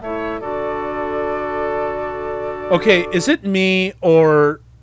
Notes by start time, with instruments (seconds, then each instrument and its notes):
0.00 bassoon A3, clarinet E4, oboe C#5, flute E5
0.40 bassoon D3, clarinet F#4, oboe A4, flute D5